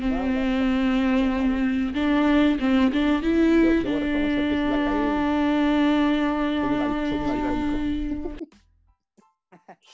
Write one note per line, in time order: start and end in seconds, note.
0.00 1.94 C4
1.94 2.58 D4
2.59 2.91 C4
2.92 3.22 D4
3.22 3.85 E4
3.85 8.36 D4